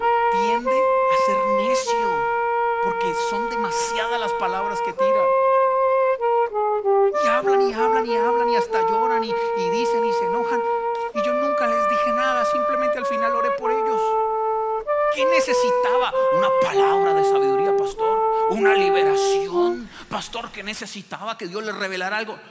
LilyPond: \new Staff \with { instrumentName = "saxophone" } { \time 4/4 \tempo 4 = 97 ais'4 c''2 ais'4~ | ais'1 | c''2 ais'8 gis'8 g'8 d''8 | g'8 a'8 ais'4 a'4 ais'4~ |
ais'2 d''2~ | d''4 cis''4 a'2 | d''8 c''8 b'4 c''4 g'4~ | g'4 a'4 g'4. f'8 | }